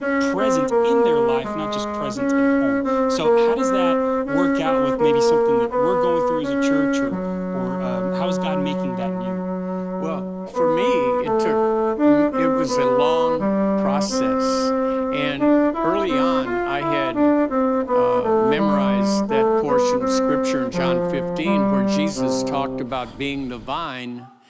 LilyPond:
\new Staff \with { instrumentName = "bassoon" } { \time 4/4 \tempo 4 = 84 cis'8 c'8 ais4 gis4 cis'4 | c'8 ais8 c'4 cis'8 c'8 ais4 | b4 cis'4 fis2~ | fis2~ fis8. b4 a16~ |
a8. d'8 c'8 b4 g4 c'16~ | c'4. d'8 e'8 c'8 f'8 e'8 | d'8 c'8 b8 a8 g4 a8 b8 | c'4 f4 g4 c4 | }